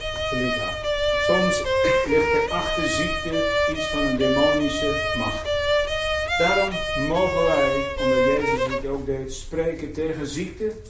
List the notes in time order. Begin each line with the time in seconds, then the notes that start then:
0.00 D#5
0.83 D5
1.64 C5
2.08 A#4
2.48 D#5
3.32 D5
3.74 D#5
4.19 D5
4.59 D#5
5.45 D5
5.87 D#5
6.27 F5
6.71 D#5
7.14 C#5
7.97 C5
8.40 A#4
8.58 C5
8.70 C#5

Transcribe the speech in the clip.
verliet haar. Soms ligt er achter ziekte iets van een demonische macht. Daarom mogen wij, omdat Jezus het ook deed, spreken tegen ziekte,